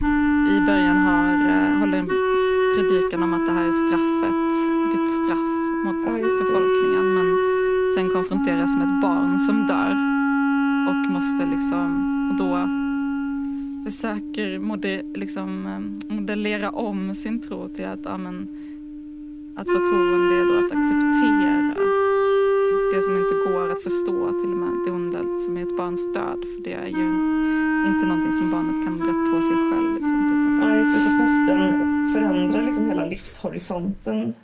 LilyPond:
\new Staff \with { instrumentName = "clarinet" } { \time 4/4 \tempo 4 = 58 d'2 fis'4 e'4~ | e'2 fis'2 | cis'1~ | cis'4. d'2~ d'8~ |
d'2. f'4 | d'4 g'2 f'4~ | f'2 dis'2 | e'4 d'2. | }